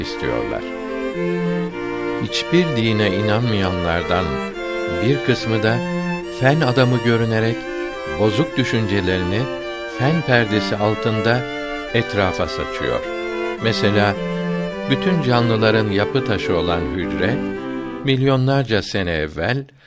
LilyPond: <<
  \new Staff \with { instrumentName = "violin" } { \time 4/4 \tempo 4 = 106 ais'4 c''2 ais'4 | d''4 c''4 d''4 e''4 | f''4 g''4 a''4 ais''4~ | ais''4 g''2 a''4~ |
a''4 g''4. f''8 e''4 | f''4 g''4 e''4 f''4 | e''4 d''2 c''8 b'8 | a'8 g'8 a'4 g'2 | }
  \new Staff \with { instrumentName = "violin" } { \time 4/4 f'4. g'8 a'4 f'4 | ais'4 c''4 ais'2 | c''4 d''8 c''4. d''4~ | d''4 c''2. |
d''4. cis''8 d''4 cis''4 | d''2 c''4. b'8 | c''2 b'4 g'4~ | g'4 fis'4 d'4 e'4 | }
  \new Staff \with { instrumentName = "viola" } { \time 4/4 d'4 c'4 f'8 dis'8 d'4 | f'2. g'4 | f'4. e'8 f'2~ | f'4 e'8 f'8 g'8 e'8 f'4~ |
f'4. e'8 d'4 a'4~ | a'4 g'2 f'4 | g'4 a'4 g'4 e'4 | a8 b8 c'4 b4 c'8 b8 | }
  \new Staff \with { instrumentName = "cello" } { \time 4/4 ais4 a4 f4 ais,4 | ais4 a4 ais4 a8 g8 | a4 ais8 c'8 f4 ais4~ | ais4 c'8 d'8 e'8 c'8 f'8 e'8 |
d'8 c'8 ais4. g8 a4 | d'4 b4 c'8 b8 a4 | g4 f4 g4 c4 | d2 g,4 c4 | }
>>